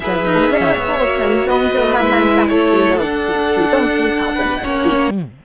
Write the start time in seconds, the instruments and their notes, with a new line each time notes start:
0.00 cello E4, viola G#4, violin B4 E5
0.25 cello D#4
0.50 cello C#4, violin C#5
0.77 cello B3
1.00 cello A#3, viola F#4
1.48 cello B3, violin B4 D#5
1.75 cello A3
1.96 cello G#3, viola E4, violin E5
2.48 cello A3, violin A4 C#5
2.96 cello D4, viola D4, violin F#5
4.34 violin B4
4.63 cello A#3, viola C#4, violin C#5